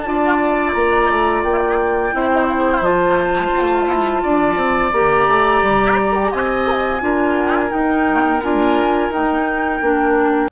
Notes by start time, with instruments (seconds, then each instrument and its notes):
0.00 bassoon D4, clarinet F4, flute A5
0.07 oboe D5
0.73 bassoon A#3, flute A#5
1.09 bassoon A3
1.43 bassoon A#3, flute G5
2.12 bassoon C4, clarinet E4, oboe C5
2.81 bassoon F3, clarinet F4, flute A5
3.52 bassoon F4
3.87 bassoon E4
4.23 bassoon D4, oboe D5
4.56 bassoon C4
4.92 bassoon A#3, clarinet G4, flute A#5
5.27 bassoon A3
5.62 bassoon G3
6.31 bassoon C4, oboe D#5, flute G#5
7.00 bassoon D4, clarinet F4, oboe A#4
7.69 clarinet D#4, bassoon D#4, flute G5
8.42 bassoon D4, clarinet F4, flute G#5
9.09 bassoon D#4, clarinet D#4, flute G5
9.81 bassoon A#3, clarinet D4